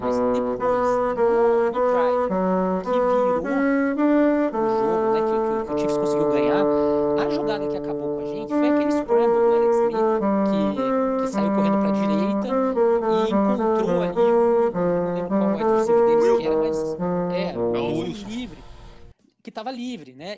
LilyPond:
\new Staff \with { instrumentName = "bassoon" } { \time 4/4 \tempo 4 = 106 b,4 b4 ais4 b4 | fis4 b4 cis'4 d'4 | a2 d2~ | d2. d'4 |
ais4. a8 g4 c'4 | g2 c'8 ais8 a8 g8 | a8 f8 ais4 f4 g8 a8 | ais4 dis4 f4 ais,4 | }